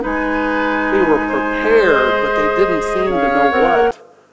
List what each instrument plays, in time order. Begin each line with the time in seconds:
0.00 bassoon G#3, clarinet D#4, oboe B4, flute G#5
1.28 oboe C5
1.81 clarinet G#4, flute D#5
3.05 bassoon C#4, oboe C#5, flute F5
3.49 bassoon C4, clarinet A#4, flute F#5
3.74 bassoon A#3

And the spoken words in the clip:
They were prepared, but they didn't seem to know what